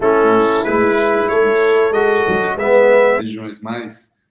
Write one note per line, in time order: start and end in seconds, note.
0.00 0.64 A3
0.00 0.66 C#4
0.00 1.29 E4
0.00 0.64 A4
0.64 1.29 G#3
0.64 1.93 E4
0.64 1.28 B4
1.28 1.90 A3
1.28 2.56 A4
1.28 1.92 C#5
1.90 2.23 G#3
1.90 2.58 F#4
1.90 2.57 D#5
2.27 2.56 F#3
2.56 3.20 G#3
2.56 3.21 B3
2.56 3.21 B4
2.56 3.21 E5